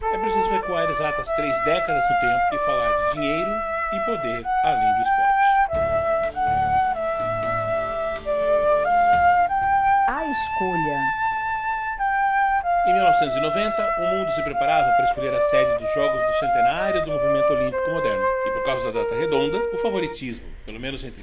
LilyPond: \new Staff \with { instrumentName = "flute" } { \time 4/4 \tempo 4 = 95 a'4 d''4 e''4 f''4 | d''4 e''2 fis''4 | g''4 e''4 fis''4 e''4~ | e''4 d''4 f''4 g''4 |
a''2. g''4 | f''4 e''2 f''4 | d''4 dis''4 f''8 dis''8 d''4 | c''2 ais'2 | }